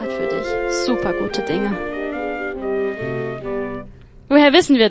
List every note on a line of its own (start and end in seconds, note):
0.00 0.22 C4
0.00 0.43 G4
0.00 1.28 C5
0.00 0.44 E5
0.23 0.45 A#3
0.43 0.87 A3
0.43 1.28 F4
0.43 0.86 F5
0.86 1.08 A#3
0.86 1.29 D5
1.10 1.29 G#3
1.29 1.49 G3
1.29 1.49 A#3
1.29 1.70 A#4
1.29 1.71 G5
1.49 1.70 G#3
1.49 1.70 C4
1.70 2.13 A#3
1.70 2.55 D4
1.70 1.91 F4
1.70 1.91 D5
1.91 2.14 G4
1.91 2.12 D#5
2.12 2.53 B3
2.12 2.37 G#4
2.12 2.54 F5
2.37 2.99 G4
2.53 2.96 G3
2.53 2.96 C4
2.60 3.44 D#5
2.96 3.39 C3
2.96 3.39 A3
2.96 3.39 F#4
3.39 3.81 G3
3.39 3.84 B3
3.39 3.82 G4
3.39 3.87 D5